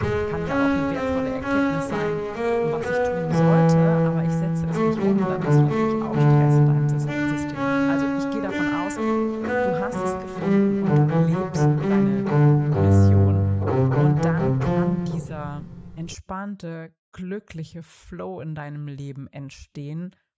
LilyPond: \new Staff \with { instrumentName = "double bass" } { \time 4/4 \tempo 4 = 127 gis4 cis'4 c'4 cis'4 | gis4 ais4 b4 e4~ | e2 a8 g8 fis8 d8 | a4 d2 d'4 |
cis'2 d'4 a4 | b4 fis4 g4 d8 e8 | fis8 d8 g4 d4 g,4~ | g,4 c8 d8 e8 c8 f4 | }